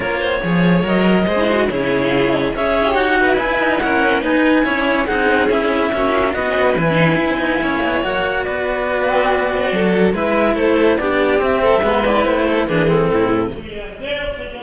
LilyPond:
<<
  \new Staff \with { instrumentName = "clarinet" } { \time 4/4 \tempo 4 = 142 cis''2 dis''2 | cis''2 e''4 fis''4 | gis''4 fis''4 gis''2 | fis''4 e''2 dis''4 |
gis''2. fis''4 | d''1 | e''4 c''4 d''4 e''4~ | e''8 d''8 c''4 b'8 a'4. | }
  \new Staff \with { instrumentName = "violin" } { \time 4/4 ais'8 c''8 cis''2 c''4 | gis'2 cis''4. b'8~ | b'4 ais'4 b'4 cis''4 | gis'2 fis'4 b'4~ |
b'2 cis''2 | b'2. a'4 | b'4 a'4 g'4. a'8 | b'4. a'8 gis'4 e'4 | }
  \new Staff \with { instrumentName = "cello" } { \time 4/4 f'4 gis'4 ais'4 gis'8 fis'8 | e'2 gis'4 fis'4 | e'8 dis'8 cis'4 dis'4 e'4 | dis'4 e'4 cis'4 fis'4 |
e'2. fis'4~ | fis'1 | e'2 d'4 c'4 | b8 e'4. d'8 c'4. | }
  \new Staff \with { instrumentName = "cello" } { \time 4/4 ais4 f4 fis4 gis4 | cis2 cis'4 dis'4 | e'2 dis'4 cis'4 | c'4 cis'4 ais4 b4 |
e4 e'8 dis'8 cis'8 b8 ais4 | b2. fis4 | gis4 a4 b4 c'4 | gis4 a4 e4 a,4 | }
>>